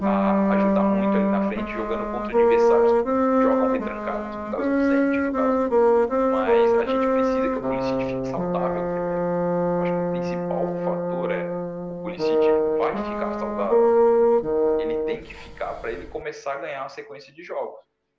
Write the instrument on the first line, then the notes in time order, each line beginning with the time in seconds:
bassoon
0.00 G3
1.55 G#3
2.31 A#3
3.04 C4
3.79 G#3
4.57 C#4
5.32 C4
5.69 A#3
6.08 C4
6.45 A#3
6.85 C4
7.61 C3
8.35 F3
12.16 D#3
12.92 G#3
13.68 A#3
14.41 D#3